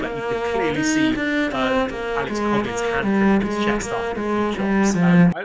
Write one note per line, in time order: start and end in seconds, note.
0.00 0.75 A#3
0.75 1.13 D#4
1.15 1.51 D4
1.51 1.89 C4
1.90 2.28 A#3
2.28 2.64 G#3
2.64 3.02 A#3
3.03 3.41 G3
3.42 3.80 G#3
3.81 4.15 A#3
4.15 4.53 G#3
4.58 4.94 G3
4.94 5.32 F3